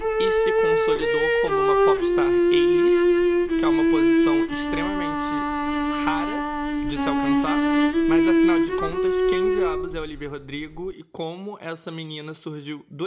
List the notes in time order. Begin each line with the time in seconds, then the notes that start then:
0.00 A4
1.01 A#4
1.47 G4
1.99 F4
3.49 E4
4.48 D4
6.95 C#4
7.46 D4
7.93 E4
8.68 F#4
8.79 G4
8.92 F#4